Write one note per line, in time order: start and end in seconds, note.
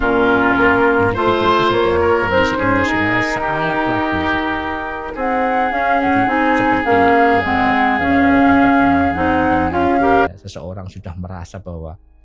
0.00 0.56 A#2
0.00 1.13 C#4
0.00 1.13 F4
0.00 1.15 A#4
0.57 1.14 A#3
1.13 1.71 A3
1.13 2.28 F4
1.13 1.98 C5
1.13 1.72 C5
1.71 2.28 A#3
1.71 2.29 C#5
2.00 2.57 A#4
2.28 2.57 C4
2.28 5.70 D#4
2.28 2.87 C5
2.57 2.85 C#4
2.57 3.41 G#4
2.85 5.13 D#4
2.85 5.16 A#4
3.41 5.12 G4
5.14 5.71 C4
5.14 10.00 G#4
5.14 5.72 F#5
5.70 6.26 C#4
5.70 6.27 C#4
5.70 6.00 F5
6.01 6.29 F#5
6.26 6.84 C4
6.26 6.84 D#4
6.26 6.85 G#5
6.85 7.42 A#3
6.85 7.42 C#4
6.85 7.42 F5
7.44 7.99 G#3
7.44 8.00 C4
7.44 7.99 F#5
7.99 9.14 C#4
7.99 9.13 F5
9.13 9.71 C4
9.13 9.70 D#4
9.13 9.70 F#5
9.70 10.27 C#4
9.70 9.98 F4
9.70 10.27 F5
9.99 10.27 G4
9.99 10.27 A#4